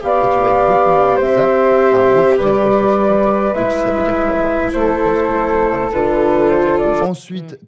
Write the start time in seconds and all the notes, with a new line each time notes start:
0.00 B3 G4 D5 F5
1.16 C4 C5 E5
2.36 G3 B4 D5
3.53 G#3 E4 E5
4.72 A3 A4 C5
5.91 D3 F4 B4
6.49 C5
6.77 D5